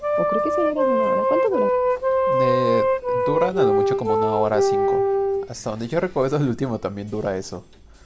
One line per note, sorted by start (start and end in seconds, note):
0.00 0.74 D5
0.74 1.48 C5
1.48 1.98 B4
2.00 3.00 C5
3.01 3.50 B4
3.50 4.00 G4
4.00 4.50 A4
4.50 5.50 G4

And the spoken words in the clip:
o creo que sí duran una hora, ¿cuánto duran? Eh, duran a lo mucho como una hora cinco. Hasta donde yo recuerdo el último también dura eso.